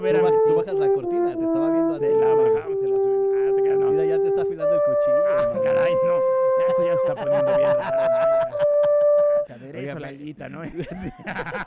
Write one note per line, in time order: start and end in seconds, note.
0.00 0.65 A4
0.68 1.00 G4
1.02 1.32 F4
1.32 1.97 E4
1.97 2.62 A4
2.64 4.59 G4
4.59 5.54 D5
5.54 7.17 C5
7.19 7.84 D5
7.85 8.50 E5
8.51 9.47 D5